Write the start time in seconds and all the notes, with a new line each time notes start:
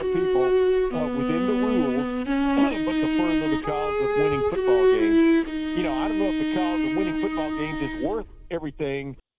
0.00 F#4
0.90 B3
2.26 C#4
2.70 D#4
3.62 G#4
4.55 F#4
4.98 E4
5.46 D#4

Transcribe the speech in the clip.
of people uh, within the rules, but to further the cause of winning football games. You know, I don't know if the cause of winning football games is worth everything